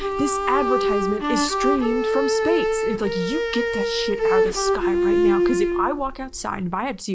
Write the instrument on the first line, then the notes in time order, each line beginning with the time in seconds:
viola
0.00 G4
1.20 D4
1.49 G4
1.80 A4
3.03 A#4
4.19 A4
4.55 G4
4.79 F4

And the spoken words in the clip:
this advertisement is streamed from space And it's like you get that shit out of the sky right now because if i walk outside and if i have to see